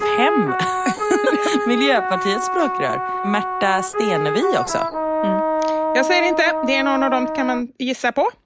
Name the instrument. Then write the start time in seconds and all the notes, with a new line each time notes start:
trombone
0.00 G#4
0.47 F#4
0.99 G#4
1.95 F#4
3.93 G#4
4.42 F#4
4.68 E4
4.92 D#4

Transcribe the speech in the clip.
fem? Miljöpartiets språkrör. Märta Stenevi också. Mm. Jag säger inte, det är någon av dem kan man gissa på.